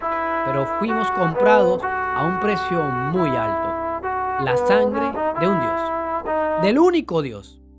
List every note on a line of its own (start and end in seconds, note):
0.01 0.88 E4
0.88 1.33 F#4
1.34 1.79 B3
1.82 3.15 F#4
3.15 4.03 E4
4.03 4.47 F#4
4.47 4.91 B3
4.91 5.14 C#4
5.15 5.35 D#4
5.35 6.24 E4
6.26 6.71 D#4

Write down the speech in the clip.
Pero fuimos comprados a un precio muy alto, la sangre de un Dios, del único Dios,